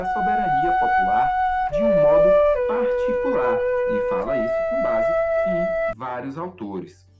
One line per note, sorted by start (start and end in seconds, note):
0.00 1.69 F#5
1.71 2.55 D5
2.55 4.24 B4
4.25 5.93 E5